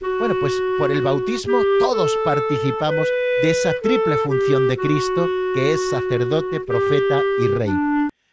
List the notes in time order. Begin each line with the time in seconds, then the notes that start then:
0.01 F#4
1.44 G4
1.89 A4
2.86 B4
3.81 A4
4.28 G4
4.75 F#4
6.67 G4
7.62 D4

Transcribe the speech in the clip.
Bueno, pues por el bautismo todos participamos de esa triple función de Cristo que es sacerdote, profeta y rey.